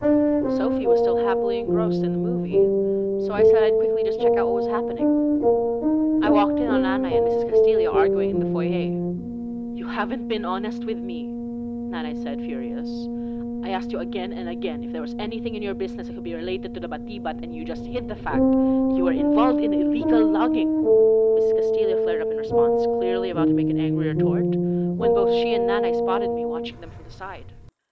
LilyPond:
\new Staff \with { instrumentName = "tuba" } { \time 4/4 \tempo 4 = 72 d'8 c'8 ais4 f4 g4 | a4 ais4 d'8 ais8 dis'8 d'8 | c'8 ais8 a8 g8 f4 ais4~ | ais1~ |
ais1~ | ais2 c'4 d'4 | dis'4 a2 ais4 | dis4 f4 ais2 | }